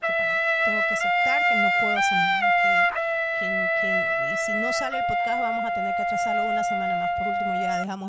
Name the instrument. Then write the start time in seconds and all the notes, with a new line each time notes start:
trumpet
0.02 E5
1.00 F5
1.95 G5
2.41 F5
2.94 E5
4.90 F5